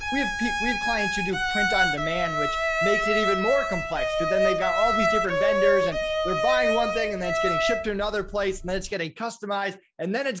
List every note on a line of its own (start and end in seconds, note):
0.00 1.32 G#5
1.32 1.97 F#5
1.97 3.94 E5
3.96 4.61 D#5
4.61 5.27 E5
5.28 5.91 C#5
5.91 7.22 D#5
7.22 7.88 E5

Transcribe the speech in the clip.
we have we have clients who do print on demand, which makes it even more complex because then they've got all these different vendors, and they're buying one thing, and then it's getting shipped to another place, and then it's getting customized, and then it's